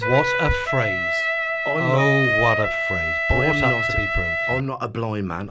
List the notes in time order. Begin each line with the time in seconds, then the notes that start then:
0.01 B4
0.66 E5
1.97 D#5
2.63 E5